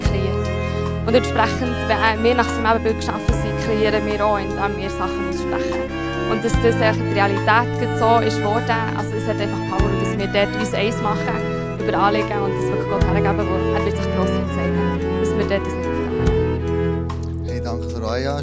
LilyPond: <<
  \new Staff \with { instrumentName = "violin" } { \time 4/4 \tempo 4 = 112 dis''2 f''8 fis''8 gis''4 | fis''4 gis''2.~ | gis''2. g''4~ | g''4 a''4 fis''2~ |
fis''4 a''2 fis''4 | e''2 cis''4 b'4~ | b'4 cis''4 d''4 cis''8 b'8 | a'4 b'4 a'4 gis'4 | }
  \new Staff \with { instrumentName = "violin" } { \time 4/4 c''2 cis''4 dis''4 | cis''4 c''2.~ | c''4 cis''4 c''4 cis''4 | c''8 ais'8 a'2.~ |
a'2 cis''4 b'4~ | b'2 a'2 | gis'4 a'2 gis'4 | fis'4. e'8 fis'8 dis'8 e'4 | }
  \new Staff \with { instrumentName = "viola" } { \time 4/4 gis'1 | cis'4 dis'2. | gis'4 f'2 e'8 f'8 | e'2 d'2~ |
d'4 e'2 dis'4 | gis'2 e'4 fis'4 | e'2 a8 b8 cis'4~ | cis'4 b2. | }
  \new Staff \with { instrumentName = "cello" } { \time 4/4 gis2 cis'4 c'4 | ais4 gis2.~ | gis4 cis'4 c'4 ais4 | c'4 cis'4 d'2~ |
d'4 cis'4 a4 b4 | e2 a4 d4 | e4 a4 fis4 f4 | fis8 e8 dis8 cis8 dis8 b,8 e4 | }
>>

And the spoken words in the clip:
kreiert. Und entsprechend, wenn wir nach seinem Ebenbild geschaffen sind, kreieren wir auch, indem wir Sachen aussprechen. Und dass das in die Realität so ist worden, also es hat einfach Power und dass wir dort uns eins machen, über Anliegen und das wirklich Gott hergeben, wo er wird sich gross drin zeigen dass wir dort das nicht aufgeben. Ja. Hey, danke Soraya.